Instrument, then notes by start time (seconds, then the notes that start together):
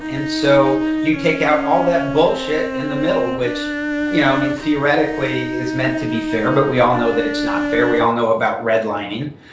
cello
0.00 D#4
1.13 C#4
2.27 C4
3.43 D4
4.59 D#4
6.92 D4